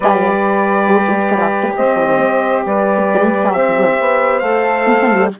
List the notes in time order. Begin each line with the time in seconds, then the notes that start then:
0.00 G3 G4 B4 D5
1.76 C4 C5 D#5
2.65 G3 B4 D5
3.52 C4 C5 E5
4.00 B3
4.39 A3 A4 F5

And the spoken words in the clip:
tye word ons karakter gevorm. Dit bring selfs hoop. In geloof